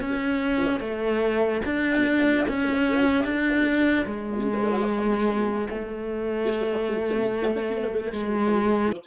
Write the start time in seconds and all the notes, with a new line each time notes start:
0.00 C#4
0.80 A3
1.65 D4
2.48 C#4
3.24 D4
4.05 G#3
5.69 A3
8.12 G#3